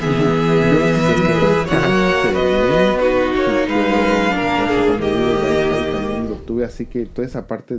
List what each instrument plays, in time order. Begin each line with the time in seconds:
0.00 cello E3, viola B3, violin G#4 E5
0.99 violin B4
1.32 viola G#4
1.65 cello A#3, viola F#4, violin C#5 F#5
2.32 cello B3, violin B4 D#5
2.98 viola D#4, violin F#4 B4
3.35 cello A#3, violin C#5
3.67 cello G#3, violin B4 F5
4.29 cello A#3, viola D4
4.36 violin A#4
4.68 violin G#4
4.98 cello D#3, viola A#3, violin G4 D#5